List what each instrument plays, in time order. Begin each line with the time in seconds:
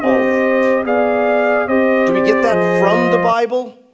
0.00 tuba C4, trombone G4, horn C5, trumpet D#5
0.84 tuba B3, trombone G#4, horn D5, trumpet F5
1.67 tuba C4, trombone G4, horn C5, trumpet D#5
2.13 trumpet D5
2.48 tuba F3, trombone G#4, trumpet D#5
2.91 trombone F4